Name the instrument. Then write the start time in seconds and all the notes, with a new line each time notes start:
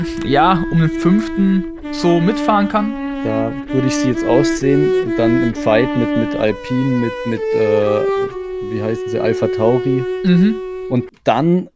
viola
0.00 E4
1.82 D4
2.74 C#4
3.68 D4
4.14 E4
4.60 F#4
5.06 E4
5.54 D4
6.47 B4
7.36 A4
7.83 G4
8.30 F#4